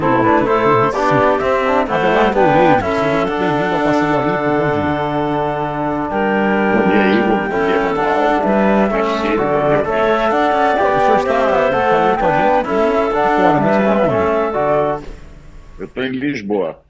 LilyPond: <<
  \new Staff \with { instrumentName = "flute" } { \time 4/4 \tempo 4 = 128 a'8 b'8 c''4 d''4 e''4 | fis''4 g''4 e''4 fis''4~ | fis''1~ | fis''4 g''2.~ |
g''4 fis''4 e''2 | d''4 e''4 fis''4 g''4 | e''4 fis''4 g''4 e''4 | fis''4 e''2 d''4 | }
  \new Staff \with { instrumentName = "clarinet" } { \time 4/4 e'4 a'4 g'2 | c''4 b'4 a'2~ | a'1~ | a'4 ais'2. |
a'2 b'4 a'4~ | a'4 cis''4 d''2 | c''2 b'4 a'4~ | a'4 b'4 a'2 | }
  \new Staff \with { instrumentName = "trombone" } { \time 4/4 c'8 d'8 e'4 d'4 c'8 d'8 | e'4 d'4 e'4 d'4~ | d'1~ | d'1 |
e'4 d'2 cis'4 | fis'4 a'2 g'4~ | g'4 a'4 d'4 e'4 | d'4. cis'16 b16 cis'4 fis'4 | }
  \new Staff \with { instrumentName = "cello" } { \time 4/4 a2 b4 c'4 | a4 b4 cis'4 d'4~ | d'4 d2.~ | d4 g2. |
cis'4 d'4 g4 a4 | d4 a4 d'8 cis'8 b4 | c'8 b8 a4 b4 cis'4 | d'4 g4 a4 d4 | }
>>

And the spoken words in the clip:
norte do Recife. Avelar Loureiro, seja muito bem-vindo ao Passando a Limpo. Bom dia. Bom dia, Igor. Bom dia, Romualdo. Castilho, bom dia, ouvinte. O senhor, o senhor está falando com a gente de, de fora, né? O senhor está onde? Eu estou em Lisboa.